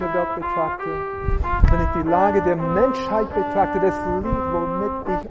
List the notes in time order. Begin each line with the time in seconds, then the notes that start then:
0.00 E4
0.41 F4
0.78 G4
1.43 F4
1.64 E4
2.06 D4
2.58 C4
3.30 D4
4.22 C4
5.06 D4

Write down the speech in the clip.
der Welt betrachte, wenn ich die Lage der Menschheit betrachte, das Lied, womit ich